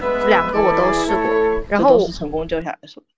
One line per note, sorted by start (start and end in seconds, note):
0.00 0.54 G#3
0.00 0.53 B3
0.00 0.54 B4
0.00 0.52 E5
0.52 1.06 E3
0.52 1.61 E4
0.52 0.80 A4
0.52 1.06 D5
0.80 1.07 G#4
1.06 1.60 A3
1.06 1.61 A4
1.06 1.62 C#5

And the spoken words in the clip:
这两个我都试过，然后都是成功救下来是吧？